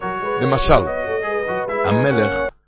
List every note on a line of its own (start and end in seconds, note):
0.00 0.21 F#3
0.00 1.22 F#4
0.00 0.19 A#4
0.00 0.81 C#5
0.21 0.39 G#3
0.21 0.40 B4
0.39 0.60 A#3
0.39 1.24 C#5
0.63 0.84 F#3
0.84 1.05 B3
0.84 1.68 D#5
1.06 1.22 A3
1.22 1.43 G#3
1.22 1.42 G#4
1.28 2.11 B4
1.47 1.66 F#3
1.47 1.68 F#4
1.66 2.08 G#3
1.66 1.87 E4
1.66 1.88 E5
1.87 2.07 D#4
1.87 2.09 G#5
2.07 2.49 A#3
2.07 2.49 C#4
2.07 2.49 C#5
2.07 2.49 F#5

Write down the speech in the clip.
למשל, המלך